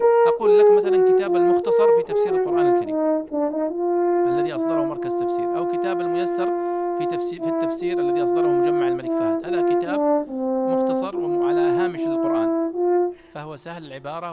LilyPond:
\new Staff \with { instrumentName = "horn" } { \time 4/4 \tempo 4 = 146 ais'4 gis'4 fis'4 f'4 | ais'4 gis'8 fis'8 f'4 dis'4 | d'8 dis'8 f'2 e'4 | f'1~ |
f'2 e'4 f'4~ | f'2 e'4 f'4 | d'4 c'2 f'4~ | f'4 e'2 f'4 | }